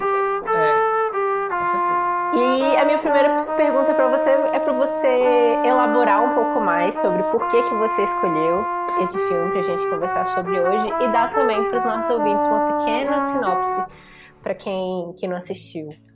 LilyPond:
\new Staff \with { instrumentName = "trombone" } { \time 4/4 \tempo 4 = 138 g'4 a'4. g'4 f'8~ | f'2 dis'4 d'4 | dis'1 | d'1 |
dis'4 f'2.~ | f'4 g'2 fis'4 | g'8 fis'8 e'4 a'8 g'8 fis'8 e'8 | d'2 cis'4 fis'4 | }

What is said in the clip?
É, com certeza. E a minha primeira pergunta para você é para você elaborar um pouco mais sobre por que, que você escolheu esse filme para a gente conversar sobre hoje e dar também para os nossos ouvintes uma pequena sinopse para quem que não assistiu.